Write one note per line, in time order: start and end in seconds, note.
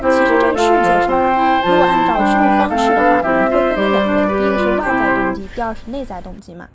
0.00 0.27 C4
0.00 0.54 E4
0.00 0.54 G4
0.00 0.55 C5
0.27 0.53 A#3
0.53 0.80 A3
0.53 1.34 F4
0.53 1.07 A4
0.53 1.08 F5
0.82 1.05 F3
1.05 1.59 C4
1.05 2.41 C5
1.05 1.61 G5
1.34 1.61 E4
1.61 2.16 F3
1.61 1.89 F4
1.61 2.14 A5
1.89 2.15 E4
2.14 2.69 G3
2.14 2.69 D4
2.14 2.67 G5
2.41 2.68 B4
2.69 2.95 A3
2.69 2.94 C4
2.69 3.23 A4
2.69 3.22 F5
2.94 3.23 B3
2.94 3.21 D4
3.22 3.75 C4
3.22 3.48 E4
3.22 3.49 G4
3.22 3.75 E5
3.48 3.75 F4
3.48 4.27 C5
3.75 4.82 G3
3.75 4.02 G4
3.75 4.83 D5
4.03 4.29 D4
4.27 4.55 G4
4.27 4.81 B4
4.55 4.82 F4
4.81 5.37 C3
4.81 5.39 E4
4.81 5.35 G4
4.81 5.38 C5